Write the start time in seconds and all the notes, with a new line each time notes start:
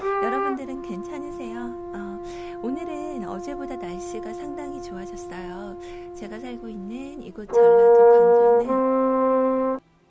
0.00 G4
0.56 F4
7.49 A#3
8.64 C4